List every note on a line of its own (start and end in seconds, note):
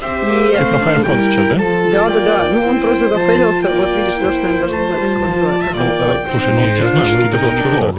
0.00 0.26 C4
0.00 0.54 G4
0.00 1.04 C5
0.00 0.52 E5
0.26 0.52 A#3
0.52 1.05 A3
0.52 0.79 C4
0.52 1.03 F5
0.79 1.05 D4
1.03 1.57 G3
1.03 1.57 E4
1.03 1.57 A#4
1.03 1.55 G5
1.57 2.09 F3
1.57 2.61 F4
1.57 2.05 A4
1.57 2.08 A5
2.05 2.57 D5
2.05 3.12 G5
2.13 2.63 A#3
2.60 3.14 C4
2.60 3.12 E4
2.60 3.65 C5
3.12 3.66 F3
3.12 4.16 F4
3.12 3.62 A5
3.62 4.69 A#3
3.62 4.18 D5
3.62 4.66 G5
4.16 4.68 E4
4.16 5.48 C5
4.68 4.95 A3
4.68 6.24 F4
4.68 5.76 A5
4.97 5.23 G3
5.24 5.73 F3
5.48 5.61 D5
5.61 5.73 E5
5.73 6.25 A#3
5.73 6.25 D5
5.73 6.81 G5
6.25 6.77 C4
6.25 6.77 D#4
6.25 7.03 C5
6.77 7.29 D4
6.77 7.30 F4
6.84 7.32 F5
7.04 7.81 A#4
7.32 7.56 D#4
7.32 7.81 D#4
7.32 7.81 G5
7.56 7.81 D4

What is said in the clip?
И Ты про Fire Phone сейчас, да? Да, да, да. Ну, он просто зафейлился. Вот видишь, Леша, наверное, даже не знает, как он, называет, как он Ну, э, называется. слушай, ну он Не, я знаю, технически это был неплох.